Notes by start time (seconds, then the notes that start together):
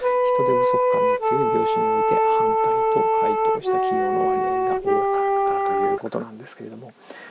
0.00 B4
1.19 A4
3.59 F#4
4.81 G4